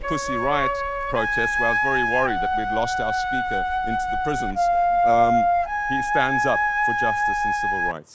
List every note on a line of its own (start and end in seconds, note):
0.02 1.14 C#5
1.14 2.27 G#5
2.27 4.53 F#5
4.53 5.65 F5
5.65 7.91 G#5